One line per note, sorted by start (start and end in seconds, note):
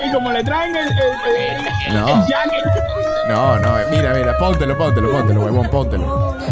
0.00 0.41 F#5
0.44 2.06 G#5
2.06 2.87 E5
2.87 4.49 D#5
4.49 5.29 C#5